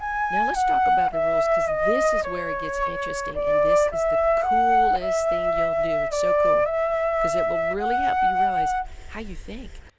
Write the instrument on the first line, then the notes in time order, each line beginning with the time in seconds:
flute
0.00 G#5
0.54 F#5
1.12 E5
1.66 D#5
2.22 C#5
3.34 D5
3.91 E5
4.42 F#5
5.00 E5
6.11 D5
6.65 E5
7.77 F#5